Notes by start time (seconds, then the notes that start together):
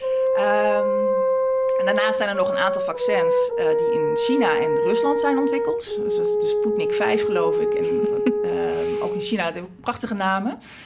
0.00 C5
2.31 C#5
2.91 B4
3.49 A#4
5.87 G#4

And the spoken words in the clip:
Ehm, en daarnaast zijn er nog een aantal vaccins eh, die in China en Rusland zijn ontwikkeld. Dus dat is de Sputnik 5 geloof ik. En ehm, ook in China, hebben prachtige namen.